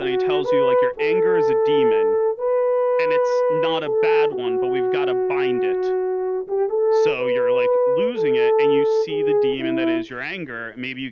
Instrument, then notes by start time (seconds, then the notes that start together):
horn
0.00 F#4
0.44 B4
0.96 A4
2.38 B4
3.84 A4
4.31 F#4
6.47 G4
6.69 A4
7.18 B4
8.14 A4
9.08 G#4
9.58 E4